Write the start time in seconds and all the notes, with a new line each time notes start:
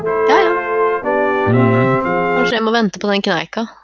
0.00 A3 E4 A4 C5
0.54 F4
1.02 B3 D4 G4 D5
1.53 C4 E5
2.04 F3 G#4 F5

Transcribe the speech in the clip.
ja, ja. Mm. Kanskje jeg må vente på den kneika